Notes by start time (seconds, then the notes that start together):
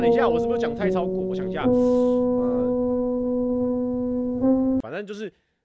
0.00 A#3
0.80 F#3
1.63 B3
4.41 C4